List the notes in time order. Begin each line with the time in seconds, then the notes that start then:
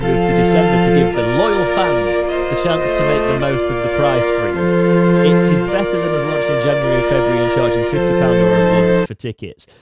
0.00 F3 F4 A4 F5
1.10 A#3 A#4 D5
2.27 C5 D#5
2.83 A3
3.39 A#3 F4 D5
3.93 A#4
4.53 F3 A4 C5
5.66 A#3 A#4 D5
6.81 F4 A#4
7.93 F3 A4 C5
8.49 D#4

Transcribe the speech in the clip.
move to December to give the loyal fans the chance to make the most of the price freeze. It is better than us launching in January or February and charging £50 or above for tickets.